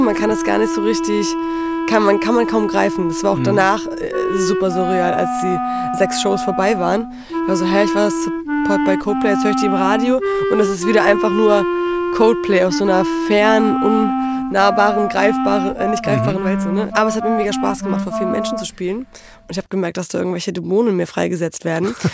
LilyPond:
\new Staff \with { instrumentName = "clarinet" } { \time 4/4 \tempo 4 = 103 e'1~ | e'2. fis'4 | b1~ | b8 e'2 d'4 c'8~ |
c'4. g'4 f'4.~ | f'4.~ f'16 d'16 e'4 c'4~ | c'4 ais4 c'4 ais8 a8 | g4 a8 ais8 c'8 g8 a4 | }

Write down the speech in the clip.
Man kann das gar nicht so richtig, kann man, kann man kaum greifen. Das war auch danach äh, super surreal, als die sechs Shows vorbei waren. Ich war so, hä, ich war Support bei Coldplay, jetzt höre ich die im Radio und das ist wieder einfach nur Coldplay aus so einer fernen, unnahbaren, greifbaren, äh, nicht greifbaren Welt so, ne? Aber es hat mir mega Spaß gemacht, vor vielen Menschen zu spielen. Und ich habe gemerkt, dass da irgendwelche Dämonen mir freigesetzt werden.